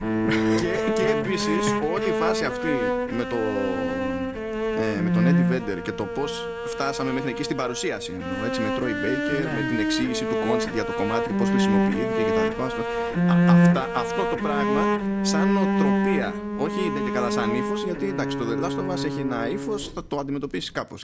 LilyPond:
\new Staff \with { instrumentName = "cello" } { \time 4/4 \tempo 4 = 97 a,4 a4 gis4 a4 | b4 c'2 a4 | f4 ais2.~ | ais4~ ais16 c'4 d'4 dis'8.~ |
dis'16 a4 ais4 g4 a8.~ | a16 ais4 f4 ais4 gis8.~ | gis16 g2 gis4.~ gis16~ | gis4 cis2. | }